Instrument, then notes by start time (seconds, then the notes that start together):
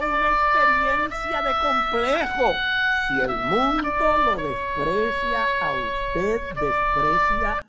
oboe
0.00 D5
1.10 E5
2.20 F#5
3.27 E5
3.83 D5
4.36 C#5
6.55 D5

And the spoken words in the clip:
una experiencia de complejo. Si el mundo lo desprecia a usted, desprecia